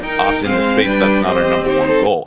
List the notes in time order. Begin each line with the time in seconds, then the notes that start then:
0.00 D#4 A#4 G5
0.43 G#3 C4 C5 F5
0.82 G3 D4 B4 G5
1.23 C4 G4 C5 D#5
1.63 D#4 G4 C5
1.87 A4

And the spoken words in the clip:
often in the space that's not our number one goal.